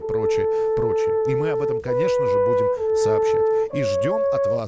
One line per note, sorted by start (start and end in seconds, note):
0.00 1.84 A4
1.84 2.77 B4
2.77 3.69 A4
3.70 4.59 C#5